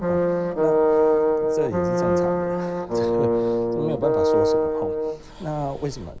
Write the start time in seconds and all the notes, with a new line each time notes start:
0.00 F3
0.55 D#3
1.70 F3
2.88 A#2
4.00 D#3